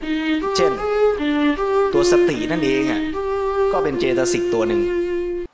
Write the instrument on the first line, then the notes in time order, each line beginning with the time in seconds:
viola
0.02 D#4
0.41 G4
0.78 G#4
1.18 D4
1.57 G4
1.92 F4
2.35 D#4
3.13 G4
3.93 F4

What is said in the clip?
เช่นตัวสตินั่นเองอะก็เป็นเจตสิกตัวหนึ่ง